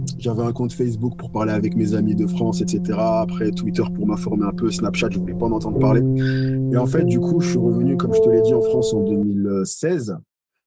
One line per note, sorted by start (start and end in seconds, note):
0.00 5.76 F3
5.76 6.91 C3
6.95 8.08 F3
8.08 9.23 A3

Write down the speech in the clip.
J'avais un compte Facebook pour parler avec mes amis de France, etc. Après Twitter pour m'informer un peu, Snapchat, je voulais pas en entendre parler. Et en fait, du coup, je suis revenu, comme je te l'ai dit, en France en 2016.